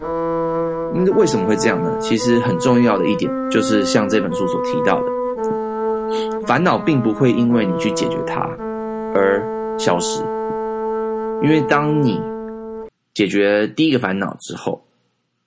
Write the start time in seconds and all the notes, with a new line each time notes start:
0.00 E3
1.09 A3
2.16 B3
3.20 C4
4.28 B3
5.35 A3
6.41 G#3
7.48 E3
8.56 A3